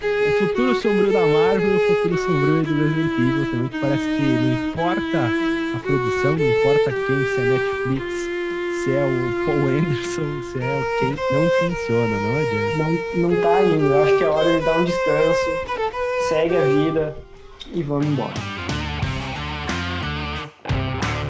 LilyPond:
\new Staff \with { instrumentName = "violin" } { \time 4/4 \tempo 4 = 113 gis'4 fis'8 gis'8 a'4 gis'4 | fis'4 e'2 dis'4~ | dis'4 e'2 fis'4 | a'4 g'2 f'4~ |
f'1 | ais'4 c''4 ais'2~ | ais'4 gis'4 g'4 c''8 b'8 | c''4. b'16 a'16 b'4 g'4 | }